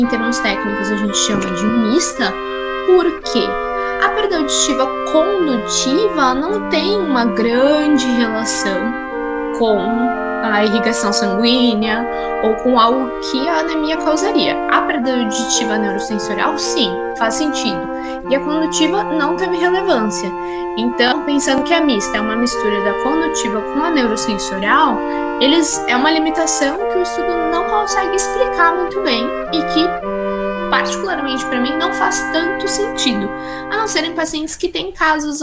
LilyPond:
<<
  \new Staff \with { instrumentName = "flute" } { \time 4/4 \tempo 4 = 56 c''4 d''4 dis''4 f''4 | dis''8 d''8 dis''4 d''4 c''4~ | c''4 f''8 dis''8 d''4 dis''4~ | dis''4 f''4 g''4 gis''8 g''8~ |
g''4 a''2.~ | a''4 ais''4 a''2 | g''4 f''4 g''4 dis''8 f''8 | d''4 c''2. | }
  \new Staff \with { instrumentName = "oboe" } { \time 4/4 g'8 a'8 b'4 c''4 d''4 | c''2 b'4 g'4~ | g'4 f'2 g'4 | ais'2 c''2~ |
c''1 | d''2 dis''4 ais'4~ | ais'8 c''8 d''2 c''8 d''8 | b'4 g'2. | }
  \new Staff \with { instrumentName = "clarinet" } { \time 4/4 dis'4 f'4 g'4 gis'8 g'8~ | g'4 gis'8 f'8 d'8 dis'16 f'16 dis'4~ | dis'8 d'8 c'4 ais2 | g'4 f'4 e'4 f'4 |
e'4 f'2.~ | f'4 g'2 f'4 | g'8 a'8 ais'8 gis'8 g'4. gis'8 | g'8 f'8 dis'2. | }
  \new Staff \with { instrumentName = "bassoon" } { \time 4/4 c'2. b4 | c'4 f4 g4 c4 | c'8 ais8 a4 ais4 dis4 | dis'4 d'4 c'8 ais8 a8 ais8 |
c'4 f2 f'8 e'8 | d'8 c'8 ais4 c'4 d'4 | dis'4 ais4 b4 c'8 f8 | g4 c2. | }
>>